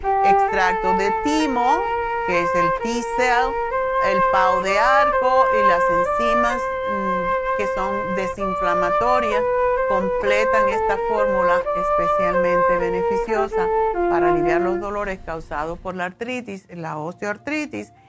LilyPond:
\new Staff \with { instrumentName = "flute" } { \time 4/4 \tempo 4 = 129 g'4 a'2 ais'4~ | ais'4 c''4 ais'2 | c''2 d''4 c''4~ | c''4 d''4 c''2~ |
c''2 d''2 | b'4 c''8 b'8 c''4 a'8 ais'8 | c''4 d''4. c''4 ais'8~ | ais'8 a'16 g'16 a'4 f'2 | }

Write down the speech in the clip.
Extracto de timo, que es el T-cell, el pau de arco y las enzimas mm, que son desinflamatorias completan esta fórmula especialmente beneficiosa para aliviar los dolores causados por la artritis, la osteoartritis